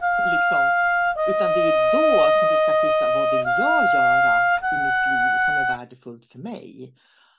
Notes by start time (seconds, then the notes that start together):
0.00 F5
1.15 D#5
3.44 F5
4.60 F#5